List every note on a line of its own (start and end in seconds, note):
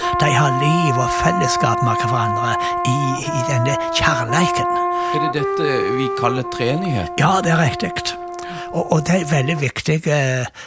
0.00 3.21 F4
3.22 4.28 E4
4.28 5.35 F4
5.35 6.41 G4
6.41 9.62 F4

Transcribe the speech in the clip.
De har liv og fellesskap med hverandre i, i denne kjærleiken. Er det dette vi kaller treenighet? Ja, det er riktig. Og, og, det er veldig viktig eh,